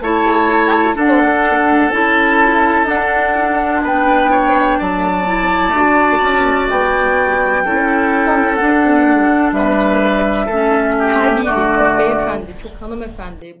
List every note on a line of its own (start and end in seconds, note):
0.00 0.95 A3
0.00 0.95 E4
0.00 0.95 C#5
0.00 0.97 A5
0.95 1.90 D4
0.95 1.91 D4
0.95 3.81 A4
0.95 1.90 F#5
1.90 2.86 C#4
1.90 2.86 E4
1.90 2.85 A5
2.86 5.24 D4
2.86 3.81 D4
2.86 3.83 F#5
3.82 4.78 B3
3.82 4.31 B4
3.82 4.81 G5
4.31 4.78 C#5
4.78 5.72 F#3
4.78 7.64 D5
4.78 6.69 A5
5.26 5.73 E4
5.72 6.19 D4
5.72 7.65 F#4
6.21 6.69 C#4
6.69 7.64 B3
6.69 8.55 G5
7.64 8.60 C#4
7.64 8.58 E4
7.64 9.55 A4
8.55 10.49 D4
8.55 9.52 D4
8.55 9.50 F#5
9.52 10.47 G3
9.52 10.45 B4
9.52 11.42 E5
10.45 11.43 A3
10.45 10.93 A4
10.52 11.45 C#4
10.98 11.44 G4
11.42 12.42 D3
11.42 12.41 A3
11.42 12.40 F#4
11.42 12.37 D5